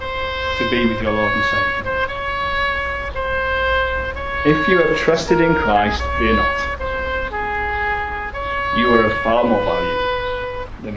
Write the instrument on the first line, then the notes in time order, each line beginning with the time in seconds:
oboe
0.00 C5
1.05 C#5
1.84 C5
2.07 C#5
3.14 C5
4.14 C#5
5.26 A#4
5.74 G#4
5.98 C#5
6.79 C5
7.31 G#4
8.33 C#5
9.36 B4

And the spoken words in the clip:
to be with your Lord and Saviour. If you have trusted in Christ, fear not. You are of far more value than